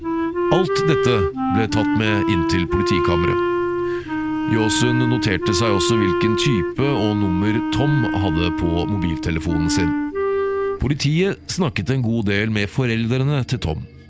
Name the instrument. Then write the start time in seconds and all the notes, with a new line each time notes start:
clarinet
0.00 E4
0.32 F4
0.65 G4
1.32 C4
1.67 D4
2.02 E4
2.67 F4
4.05 D#4
5.38 F4
6.75 D#4
9.44 D4
10.11 G4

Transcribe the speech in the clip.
Alt dette ble tatt med inn til politikammeret. Jåsund noterte seg også hvilken type og nummer Tom hadde på mobiltelefonen sin. Politiet snakket en god del med foreldrene til Tom.